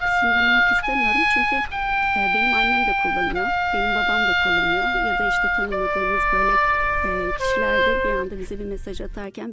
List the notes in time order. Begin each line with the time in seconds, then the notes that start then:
0.00 F5
0.82 G#5
1.71 G5
3.34 F5
5.70 D5
7.39 C5